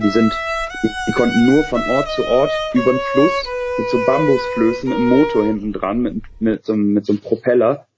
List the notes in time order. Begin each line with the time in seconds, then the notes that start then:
0.00 E5
0.69 F#5
1.75 E5
2.05 D#5
2.75 C#5
3.44 B4
4.86 A#4